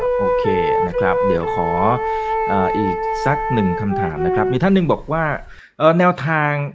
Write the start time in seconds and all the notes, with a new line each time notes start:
0.00 B4
0.43 A4
0.92 B4
1.41 A4
3.87 G4
4.13 F#4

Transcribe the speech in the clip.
โอเคนะครับ เดี๋ยวขอเอ่ออีกสักหนึ่งคำถามนะครับ มีท่านหนึ่งบอกว่าเอ่อแนวทาง